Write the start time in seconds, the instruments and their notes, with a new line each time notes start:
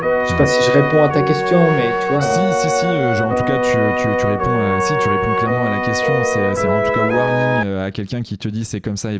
0.00 tuba B3, trombone F#4, horn B4, trumpet D#5
1.10 tuba F#3, horn A#4, trumpet C#5
2.19 tuba A#3, horn C#5, trumpet F#5
3.28 tuba B3, horn B4, trumpet D#5
4.37 tuba F#3, horn A#4, trumpet C#5
5.46 tuba B3, horn B4, trumpet D#5
6.02 tuba A#3
6.55 tuba G#3, trombone E4, trumpet E5
7.10 trombone D#4, trumpet G#5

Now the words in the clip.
Je sais pas si je réponds à ta question, mais tu vois. Si, si, si. Euh, en tout cas, tu, tu, tu, réponds à, si, tu réponds clairement à la question. C'est en tout cas warning euh, à quelqu'un qui te dit c'est comme ça et